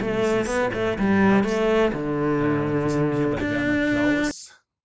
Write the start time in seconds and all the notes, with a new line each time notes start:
0.00 A3
0.46 B3
0.73 A3
0.98 G3
1.43 A3
1.93 D3
3.40 D4